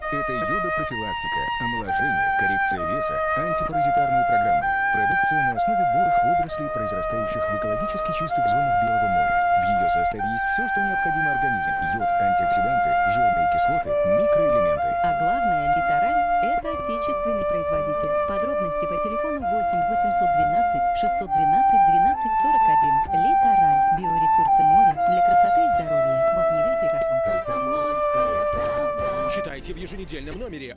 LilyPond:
\new Staff \with { instrumentName = "flute" } { \time 4/4 \tempo 4 = 65 dis''4 ais''4 g''4 dis''4 | f''4 g''4 f''4 dis''4~ | dis''4 f''2 g''4~ | g''4 f''2 d''4 |
f''2 d''2~ | d''4 f''2 g''4 | a''4 g''4 a''8 g''8 f''4 | e''4.~ e''16 d''2~ d''16 | }